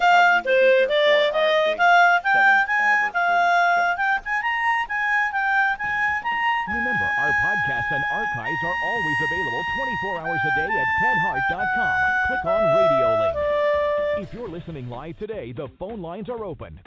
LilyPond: \new Staff \with { instrumentName = "clarinet" } { \time 4/4 \tempo 4 = 135 f''4 c''4 d''4 dis''4 | f''4 g''4 gis''4 f''4~ | f''4 g''8 gis''8 ais''4 gis''4 | g''4 gis''4 ais''4 gis''4~ |
gis''2. ais''4~ | ais''2. g''4 | a''4. g''8 fis''2 | e''2 d''2 | }